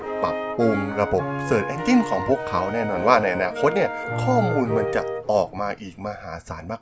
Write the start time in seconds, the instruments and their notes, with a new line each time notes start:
0.00 double bass C4, trombone D#4, saxophone G#4, trumpet D#5
0.57 trombone C#4, double bass C#4, trumpet F5
0.86 trombone D#4, trumpet F#5
1.15 double bass C#3, trombone F4, saxophone C#5, trumpet G#5
1.43 saxophone B4
1.76 double bass D4, saxophone A#4, trumpet A#5
2.31 trombone D#4, double bass D#4, trumpet F#5
2.92 double bass G#3, saxophone C5
3.49 double bass A#3, saxophone A#4, trumpet F5
4.08 double bass A#2, trombone D4
4.36 saxophone G#4
4.64 double bass D#3, trombone A#3, saxophone G4, trumpet D#5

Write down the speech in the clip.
ปรับปรุงระบบ Search Engine ของพวกเขาแน่นอนว่าในอนาคตเนี่ย ข้อมูลมันจะออกมาอีกมหาศาล